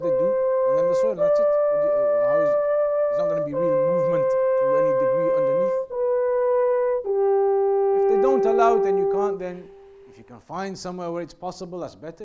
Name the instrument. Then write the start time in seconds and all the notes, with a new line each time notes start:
horn
0.00 C5
1.18 D5
3.52 C5
5.90 B4
7.04 G4